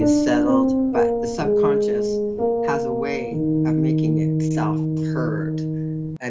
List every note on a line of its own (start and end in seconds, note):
0.00 0.46 D4
0.46 0.93 C4
0.93 1.40 A#3
1.41 2.36 G#3
2.38 3.31 A#3
3.31 6.16 D#3